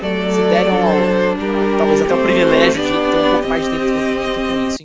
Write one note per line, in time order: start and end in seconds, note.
0.00 1.36 F#3
0.00 0.69 A3
0.00 1.36 A4
0.00 0.84 D5
0.70 2.06 D4
0.84 1.35 C5
1.36 2.04 G3
1.36 2.40 G4
1.36 2.07 A#4
2.07 2.75 A3
2.07 2.74 C4
2.07 2.74 C5
2.40 2.75 F#4
2.74 3.43 B3
2.74 3.42 D4
2.74 4.77 G4
2.74 3.41 D5
3.41 4.77 C4
3.41 4.77 D#5